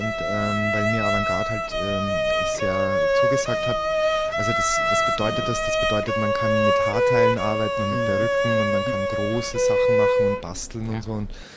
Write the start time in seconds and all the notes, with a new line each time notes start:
0.00 E5
1.70 D#5
2.58 C#5
3.45 D#5
4.31 E5
5.18 D#5
6.07 C#5
6.93 B4
7.37 C#5
9.53 B4